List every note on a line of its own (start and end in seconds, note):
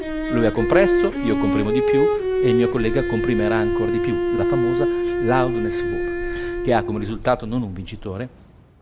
0.00 0.55 D#4
0.57 1.12 F4
1.13 1.65 C#4
1.65 2.19 G#4
2.19 2.73 F#4
2.74 7.10 F4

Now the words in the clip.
Lui ha compresso, io comprimo di più, e il mio collega comprimerà ancora di più, la famosa loudness war, che ha come risultato non un vincitore,